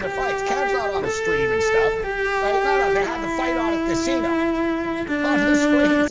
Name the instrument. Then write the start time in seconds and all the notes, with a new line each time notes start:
cello
0.00 G4
1.04 A4
2.03 G4
3.03 E4
5.07 D4